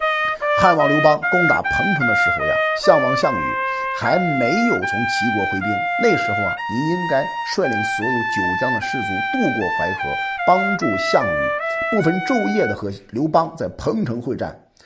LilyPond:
\new Staff \with { instrumentName = "trumpet" } { \time 4/4 \tempo 4 = 150 dis''4 d''4 dis''4 f''4 | g''4 f''4 dis''4 d''4 | c''2 f''2 | g''2 f''2~ |
f''8 ais''2~ ais''8 g''4 | a''2 g''2 | a''4 g''4 f''4 e''4 | d''4 e''4 fis''2 | }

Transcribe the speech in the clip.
汉王刘邦攻打彭城的时候呀，项王项羽还没有从齐国回兵。那时候啊，您应该率领所有九江的士卒渡过淮河，帮助项羽不分昼夜的和刘邦在彭城会战。